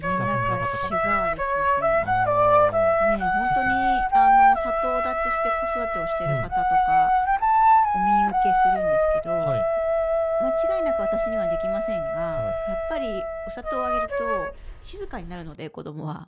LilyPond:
\new Staff \with { instrumentName = "flute" } { \time 4/4 \tempo 4 = 132 cis''2 e''4 cis''4 | e''8 fis''8 d''4 e''4 fis''4~ | fis''4 g''4 e''2~ | e''2~ e''16 fis''4.~ fis''16 |
g''16 a''4 gis''4 fis''4 dis''8.~ | dis''16 e''2.~ e''8.~ | e''1~ | e''2 dis''4 cis''4 | }